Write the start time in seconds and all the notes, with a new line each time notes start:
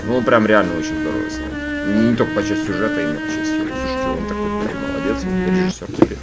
0.00 D#4
1.50 D4
2.16 D#4
2.68 D4
3.15 D#4
3.69 C4
4.17 G#3
4.72 C#4
5.21 F#3